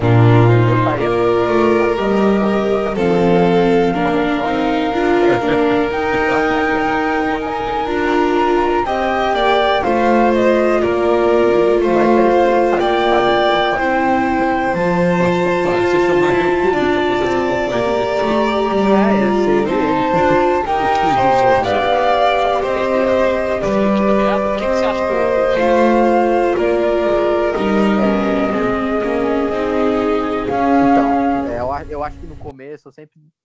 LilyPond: <<
  \new Staff \with { instrumentName = "flute" } { \time 4/4 \tempo 4 = 61 ais'8 c''8 d''4 dis''4 f''4~ | f''2 g''4. gis''8 | ais''4 g''4 f''8 dis''8 d''4 | f''4 g''2 a''4~ |
a''2 ais''2 | a''4 g''4 f''4 dis''4 | d''4 dis''4 f''4 d''4 | dis''2. f''4 | }
  \new Staff \with { instrumentName = "violin" } { \time 4/4 f'4 ais'2 a'4 | ais'1~ | ais'4 dis''8 d''8 c''4 ais'4 | c''4 d''4 c''2~ |
c''4 d''2. | c''4 ais'8 c''8 d''4 c''4 | b'4 c''2 ais'4~ | ais'4 gis'2. | }
  \new Staff \with { instrumentName = "viola" } { \time 4/4 d'8 dis'8 f'4 g'4 c'4 | d'8 dis'8 f'8 d'8 dis'2 | f'4 g'4 f'2~ | f'2 e'4 f'4~ |
f'2 g'4. f'8 | dis'8 f'8 g'2.~ | g'2 f'2 | dis'8 cis'8 c'8 cis'8 dis'4 cis'4 | }
  \new Staff \with { instrumentName = "double bass" } { \time 4/4 ais,4 ais8 a8 g4 f4 | ais8 c'8 d'8 ais8 dis'2 | d'4 c'8 ais8 a4 ais4 | a4 ais4 c'4 f4 |
f'8 e'8 d'8 c'8 ais8 a8 g4 | c'8 d'8 dis'4 b4 c'4 | g4 c'8 ais8 a4 ais8 gis8 | g4 gis8 ais8 c'4 cis'4 | }
>>